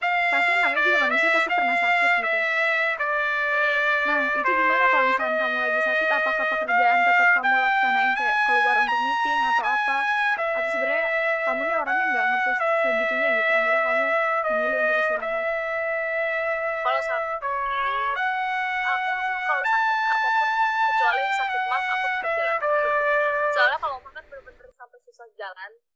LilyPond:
\new Staff \with { instrumentName = "trumpet" } { \time 4/4 \tempo 4 = 81 f''4 d''8 e''8 f''4 e''4 | d''2 c''4 dis''4~ | dis''4 f''4 g''4 gis''4 | ais''4 gis''4 e''2 |
fis''4 e''2~ e''8 dis''8~ | dis''8 e''2. cis''8~ | cis''8 fis''2 a''4.~ | a''8 g''8 fis''4 e''8 d''4. | }